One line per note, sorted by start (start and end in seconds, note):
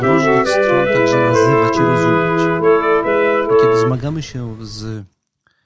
0.00 0.45 C4
0.00 0.23 E4
0.00 0.22 G4
0.00 0.45 E5
0.22 0.45 F#4
0.22 0.43 A4
0.43 0.87 G3
0.43 0.63 G4
0.43 1.49 B4
0.43 0.85 D5
0.63 0.85 F4
0.85 1.30 G#3
0.85 3.95 E4
0.85 1.07 E5
1.11 1.33 D5
1.30 1.74 A3
1.30 1.75 C5
1.49 1.71 A4
1.74 2.59 E3
1.74 2.61 G#4
1.74 2.62 B4
2.59 3.02 A3
2.59 3.04 A4
2.59 2.81 C#5
2.81 3.03 D5
3.03 3.45 G#3
3.03 3.47 B4
3.03 3.47 E5
3.45 3.89 A3
3.45 3.92 A4
3.45 3.92 C#5